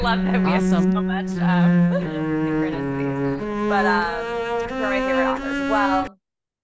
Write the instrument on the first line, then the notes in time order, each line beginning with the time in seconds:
cello
0.01 F#3
1.34 F3
2.04 D#3
2.72 C#3
3.38 G#3
4.02 A#3
4.69 C4
5.37 C#4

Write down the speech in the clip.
love that we awesome. have so much um synchronicities but um who are my favorite authors well